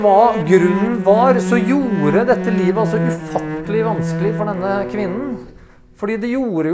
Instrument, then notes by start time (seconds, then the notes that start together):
cello
0.00 A3
0.45 G3
0.90 F#3
1.80 G3
2.30 F#3
2.75 E3
3.19 D#3
3.65 E3
4.52 B2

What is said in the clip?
hva grunnen var, så gjorde dette livet altså ufattelig vanskelig for denne kvinnen. Fordi det gjorde